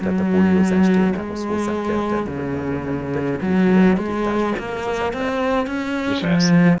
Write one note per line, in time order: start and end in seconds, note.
0.00 1.13 F#3
1.16 2.26 G#3
2.26 3.40 C#3
3.41 3.97 F#3
3.97 4.53 G#3
4.58 5.13 A#3
5.13 5.67 C4
5.67 6.21 C#4
6.21 6.78 F3